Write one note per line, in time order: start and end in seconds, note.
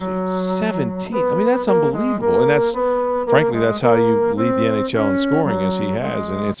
0.00 1.09 F#3
1.11 1.65 B3
1.66 1.92 A#3
1.92 2.19 G#3
2.20 2.73 A#3
2.73 3.26 B3
3.26 3.52 A#3
3.52 3.79 G#3
3.81 4.36 A#3
4.36 4.90 C4
4.92 5.44 C#4
5.44 5.99 F#3
6.01 6.54 G#3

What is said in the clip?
season. 17. I mean, that's unbelievable. And that's, frankly, that's how you lead the NHL in scoring as he has. And it's